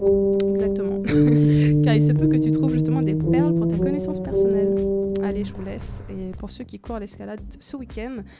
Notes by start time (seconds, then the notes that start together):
0.00 G3
1.08 D3
2.15 D#3
3.26 E3
3.76 F#3
4.31 G3